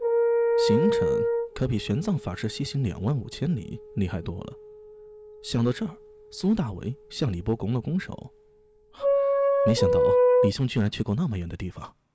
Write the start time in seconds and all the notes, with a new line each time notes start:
0.00 A#4
1.50 G#4
9.00 C#5
9.76 B4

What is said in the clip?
行程可比玄奘法师西行两万五千里厉害多了。想到这儿，苏大为向李博拱了拱手，没想到李兄居然去过那么远的地方。